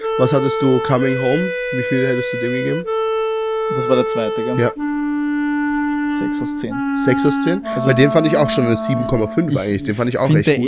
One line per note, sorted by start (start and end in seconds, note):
0.00 0.95 A4
0.97 2.84 B4
2.84 4.74 A4
4.75 6.66 D4
6.66 7.61 C#4
7.61 9.51 A3